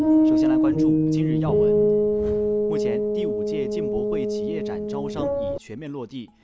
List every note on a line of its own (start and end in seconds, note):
0.00 0.72 D#4
0.72 1.46 D#3
1.47 5.17 G#3
5.18 5.55 C#4